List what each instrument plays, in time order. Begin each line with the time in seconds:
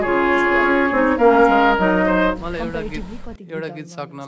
0.00 bassoon C#3, clarinet F4, oboe G#4, flute C#5
0.60 bassoon C#4
0.91 bassoon C4, clarinet D#4
1.17 bassoon A#3, clarinet C#4, oboe A#4, flute F5
1.48 bassoon G#3
1.77 bassoon F#3, clarinet D#4, flute D#5
2.06 oboe C5